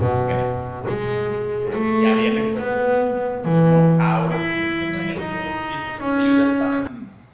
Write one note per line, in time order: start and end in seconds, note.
0.00 0.86 B2
0.88 1.74 G#3
1.74 2.59 A3
2.59 3.44 B3
3.45 4.30 E3
4.30 5.16 E4
5.19 6.00 D#4
6.00 6.86 C#4